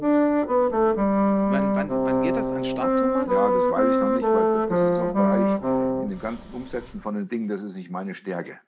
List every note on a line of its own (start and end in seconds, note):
0.00 0.47 D4
0.47 0.70 B3
0.71 0.94 A3
0.95 1.87 G3
1.87 2.79 C3
2.79 3.25 C4
3.26 3.73 B3
3.75 4.21 C4
4.21 4.67 A3
4.68 5.13 F3
5.13 5.60 G3
5.60 6.07 C3